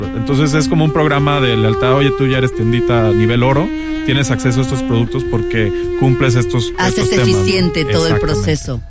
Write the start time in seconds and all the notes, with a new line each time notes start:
0.00 C4
0.85 G4
2.52 F4
3.37 D#4
4.22 C4
5.06 F4
6.74 F#4
7.60 G#4